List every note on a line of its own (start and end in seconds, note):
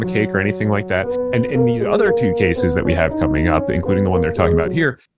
0.01 1.02 F#3
1.02 1.53 B3
1.54 1.79 A#3
1.79 2.04 G#3
2.05 2.55 A#3
2.55 2.81 B3
2.84 3.10 C#4
3.10 3.56 D#4
3.56 3.82 C#4
3.85 4.10 B3
4.10 4.36 A#3
4.37 4.63 G#3
4.64 4.86 F#3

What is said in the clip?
the cake or anything like that. And in these other two cases that we have coming up, including the one they're talking about here,